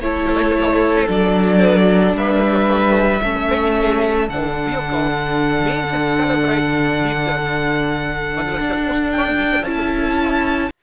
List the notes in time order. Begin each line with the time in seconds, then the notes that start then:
0.00 A3 E4 A4 C#5
1.06 F#3 D4 D5
2.13 G3 B4 E5
3.22 A3 C#4 A4
4.28 D3 D4 F#5
8.60 D4
9.12 G5
9.63 C#4 E4 A5